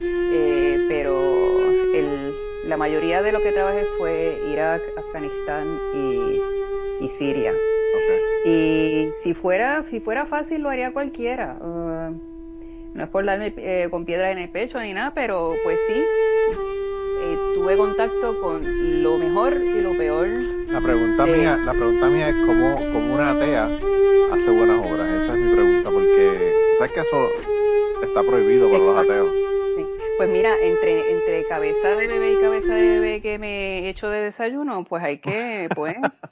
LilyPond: \new Staff \with { instrumentName = "viola" } { \time 4/4 \tempo 4 = 58 f'4 fis'4 gis'2~ | gis'4 g'2 a'4~ | a'4 e'2.~ | e'2. a'4 |
g'2 f'2 | e'4 f'8 e'8 d'4 g'8 f'8 | dis'8 f'8 g'8 a'8 ais'8 gis'8 g'4~ | g'4 a'4. gis'8 g'8 f'8 | }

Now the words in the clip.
eh, pero el, la mayoría de lo que trabajé fue Irak, Afganistán y, y Siria. Ok. Y si fuera, si fuera fácil lo haría cualquiera. Uh, no es por darme eh, con piedras en el pecho ni nada, pero pues sí, eh, tuve contacto con lo mejor y lo peor. La pregunta Sí. mía, la pregunta mía es cómo, cómo una atea hace buenas obras. Esa es mi pregunta, porque tú sabes que eso está prohibido para los Exacto. ateos. Sí. Pues mira, entre, entre cabeza de bebé y cabeza de bebé que me he hecho de desayuno, pues hay que, pues,